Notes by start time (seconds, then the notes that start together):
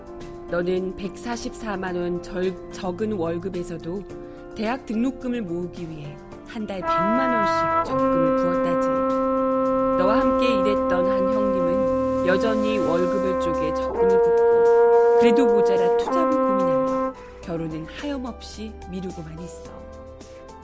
0.00 F4
6.81 E4
7.89 C4
13.95 A#3
16.09 C4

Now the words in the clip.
너는 144만원 적은 월급에서도 대학 등록금을 모으기 위해 한 달 100만원씩 적금을 부었다지. 너와 함께 일했던 한 형님은 여전히 월급을 쪼개 적금을 붓고 그래도 모자라 투잡을 고민하며 결혼은 하염없이 미루고만 있어.